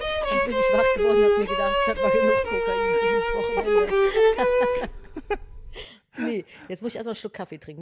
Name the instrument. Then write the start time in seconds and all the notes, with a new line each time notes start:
violin
0.00 D#5
0.24 C#5
0.51 C5
0.97 G#4
1.47 C#5
1.96 C5
2.44 A#4
3.63 G#4
3.90 G4
4.13 A4
4.36 B4